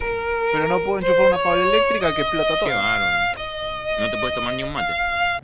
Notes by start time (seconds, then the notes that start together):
0.00 A#4
1.01 C5
1.33 C#5
2.00 D#5
2.68 F5
3.36 D#5
4.76 F5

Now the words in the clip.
que. pero no puedo enchufar una pala eléctrica que explota todo. Qué bárbaro. No te puedes tomar ni un mate.